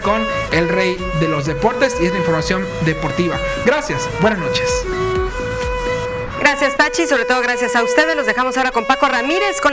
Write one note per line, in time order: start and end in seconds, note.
0.01 0.48 C#5
0.48 0.96 B4
0.98 1.44 C#5
1.44 2.89 B4
2.89 3.86 C#5
3.88 4.10 B4
4.10 4.35 A#4
4.37 4.84 B4
4.84 5.31 F#4
5.31 6.28 B4
6.30 6.78 C#5
6.78 8.71 B4
8.71 9.68 C#5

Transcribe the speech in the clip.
con el rey de los deportes y es la información deportiva. Gracias, buenas noches. Gracias, Tachi. Sobre todo gracias a ustedes. Los dejamos ahora con Paco Ramírez con